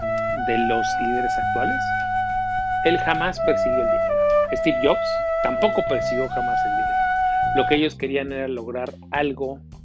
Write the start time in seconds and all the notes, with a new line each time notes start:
0.00 E5
0.36 F#5
3.36 E5
4.08 D5
4.47 E5
6.28 F#5